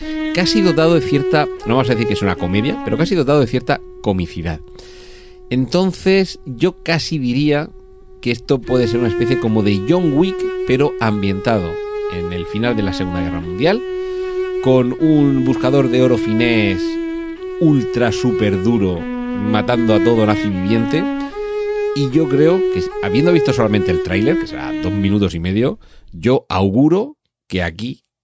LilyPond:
\new Staff \with { instrumentName = "viola" } { \time 4/4 \tempo 4 = 76 dis'8 e'8 fis'4 gis'4 cis'4 | fis'1~ | fis'2. f'4 | fis'2 gis'2 |
cis'4 fis'2 e'4~ | e'2 fis'2 | b4 e'8 dis'8 cis'4 gis'4 | fis'4 gis'4 fis'8 e'8 dis'4 | }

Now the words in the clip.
casi dotado de cierta, no vamos a decir que es una comedia, pero casi dotado de cierta comicidad. Entonces, yo casi diría que esto puede ser una especie como de John Wick, pero ambientado en el final de la Segunda Guerra Mundial, con un buscador de oro finés ultra super duro matando a todo nazi viviente. Y yo creo que, habiendo visto solamente el tráiler, que será dos minutos y medio, yo auguro que aquí